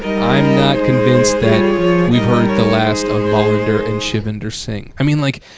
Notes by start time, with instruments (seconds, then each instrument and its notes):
0.00 cello G3, viola D#4, violin A#4 D#5
0.72 cello G#3, violin G#4 C5
1.41 cello G3, viola F4, violin C#5
1.77 cello F3
2.10 cello G3, viola D#4, violin A#4 D#5
2.47 violin C#5
2.80 cello G#3, violin G#4 C5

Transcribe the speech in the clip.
i'm not convinced that we've heard the last of Malvinder and Shivinder Singh. I mean, like,